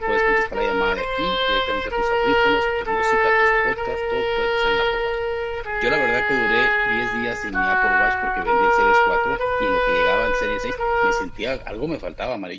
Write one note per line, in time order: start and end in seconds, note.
0.00 0.47 A4
0.54 0.96 A#4
0.96 1.90 C5
1.90 2.84 A#4
2.86 3.76 A4
3.76 5.63 A#4
5.64 7.52 G#4
7.52 8.45 F#4
8.45 9.39 A#4
9.39 10.78 B4
10.78 11.25 A#4